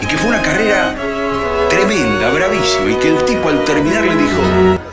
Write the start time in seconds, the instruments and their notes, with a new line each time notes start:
0.00 cello C4, viola D#4, violin D#5 G#5
0.47 violin F#5
0.96 cello C#4, viola G#4, violin C#5 E5
1.42 cello B3
1.91 cello A#3, viola F#4, violin F#5
2.40 violin E5
2.87 cello B3, violin B4 D#5
3.37 cello A#3
3.84 cello G#3, viola E4, violin E5
4.29 cello F#3, viola F#4, violin A#4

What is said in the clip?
y que fue una carrera tremenda, bravísima, y que el tipo al terminar le dijo,